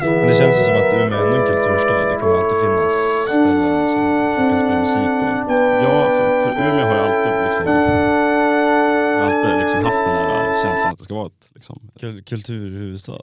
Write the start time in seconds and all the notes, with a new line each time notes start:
0.00 E3 B3 G#4 E5
0.55 F#3 A#4
1.10 G#3 E4 B4 D5
2.20 A3 A4 C#5
3.26 D4 F#5
4.36 C4
5.47 B3 B4 G5
6.54 C#4 E4 A4
7.65 D4 F#5
9.27 G#5
9.83 C#4 E4 A5